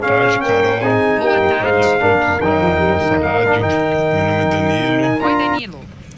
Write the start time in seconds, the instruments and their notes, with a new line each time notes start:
0.00 trombone C#4, tuba C#4, horn G#4, trumpet F5
0.41 tuba A#3, horn A#4, trumpet G5
0.80 tuba C4, trombone D#4, horn G#4, trumpet G#5
1.19 tuba A#3, horn G4, trumpet G5
1.61 tuba G#3, horn C5, trumpet F5
1.99 tuba A#3, trombone D4, horn A#4
2.39 tuba D#3, trombone D#4, trumpet G5
2.62 tuba F3
2.78 tuba G3
3.01 tuba D#3
3.20 tuba A#3, trumpet F5
3.45 trombone D4
3.59 tuba D#3, trombone D#4, trumpet G5
4.79 tuba D#4
5.01 trumpet G#5
5.20 tuba D4, trombone F4, trumpet A#5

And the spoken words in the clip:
tarde, Carol. Boa, Boa tarde. tarde a todos da nossa rádio. Meu nome é Danilo. Oi, Danilo.